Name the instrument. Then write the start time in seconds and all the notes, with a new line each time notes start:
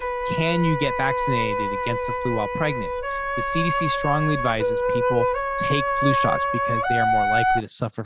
flute
0.00 B4
3.02 C#5
4.58 B4
5.34 C#5
6.83 F#5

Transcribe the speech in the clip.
Can you get vaccinated against the flu while pregnant? The CDC strongly advises people take flu shots because they are more likely to suffer